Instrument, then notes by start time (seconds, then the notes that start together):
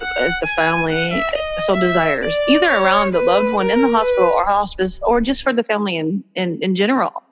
violin
0.00 F#5
0.42 G#5
0.89 F#5
1.10 E5
1.34 D#5
1.73 E5
2.22 D5
2.67 C#5
3.12 B4
3.57 A#4
4.00 B4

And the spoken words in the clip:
as the, family uh, so desires, either around the loved one in the hospital or hospice, or just for the family in in, in general.